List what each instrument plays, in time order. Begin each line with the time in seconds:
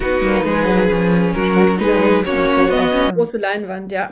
0.00 cello B3, viola D#4, violin F#4 B4
0.22 cello A#3
0.45 cello G#3, violin G#4
0.66 cello F#3
0.88 cello F3, viola C#4
1.33 cello F#3, violin F#4 A#4
1.77 cello G#3, viola D#4, violin G#4 B4
2.25 cello A#3, viola C#4, violin F#4 C#5
2.69 cello B3, viola B3, violin D#5
2.91 viola C#4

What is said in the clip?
mehrere Schauspielerinnen und so auch ähm, große Leinwand, ja.